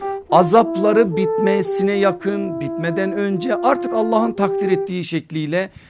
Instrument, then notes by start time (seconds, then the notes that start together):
horn
0.00 G4
0.29 F4
0.57 E4
1.10 A4
1.63 G4
1.91 F4
2.19 E4
3.28 F4
4.34 G4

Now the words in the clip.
azapları bitmesine yakın bitmeden önce artık Allah'ın takdir ettiği şekliyle